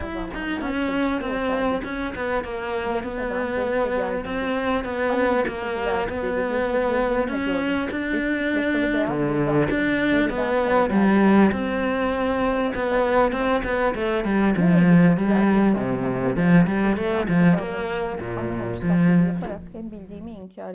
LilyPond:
\new Staff \with { instrumentName = "cello" } { \time 4/4 \tempo 4 = 99 e'8 dis'8 cis'4 c'4 cis'8 b8 | ais4 b2 c'4 | b4 ais4 b2 | cis'4 d'2 d4 |
d'4 b4 g4 c'4~ | c'4 b4 c'8 b8 a8 g8 | f4 g4 c4 f8 g8 | a8 f8 ais4 ais,4 f4 | }